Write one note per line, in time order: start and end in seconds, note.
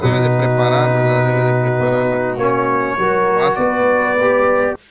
0.00 1.79 B2
0.00 2.39 D#4
0.00 2.97 F#4
0.00 2.38 B4
1.79 2.37 B3
2.37 2.97 A#3
2.37 2.98 C#4
2.37 3.55 C#5
2.98 3.57 F#3
2.98 4.17 F#4
2.98 3.57 A#4
3.55 4.75 B3
3.55 4.76 B4
3.55 4.74 D5
4.20 4.76 G4